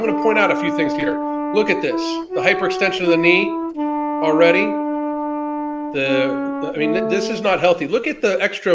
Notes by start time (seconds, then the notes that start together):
0.00 D4
1.86 E4
2.26 F#4
3.00 E4
3.72 D4
5.99 C#4
6.73 A3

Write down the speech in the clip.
going to point out a few things here. Look at this: the hyperextension of the knee already. The, the I mean, this is not healthy. Look at the extra.